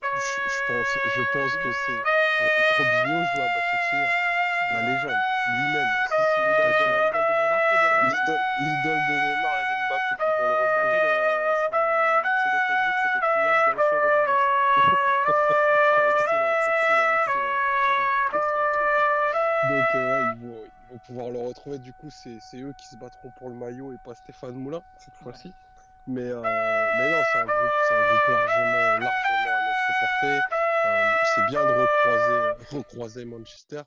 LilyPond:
\new Staff \with { instrumentName = "trumpet" } { \time 4/4 \tempo 4 = 59 cis''2 dis''4 f''4~ | f''4 fis''4 dis''4 e''4 | fis''2 dis''4. e''8 | fis''4 e''8 d''8 cis''4 d''4 |
e''4 cis''4 d''4 e''4 | fis''1~ | fis''2 e''4 d''4 | e''8 fis''16 g''16 fis''4 e''4 d''4 | }